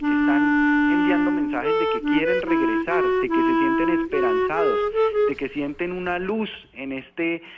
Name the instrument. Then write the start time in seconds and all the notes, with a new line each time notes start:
clarinet
0.00 D4
1.61 A4
2.00 D4
2.22 B4
2.44 E4
2.86 F#4
3.26 E4
4.09 F#4
4.51 G#4
4.92 A4
5.11 G#4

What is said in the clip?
están enviando mensajes de que quieren regresar, de que se sienten esperanzados, de que sienten una luz en este,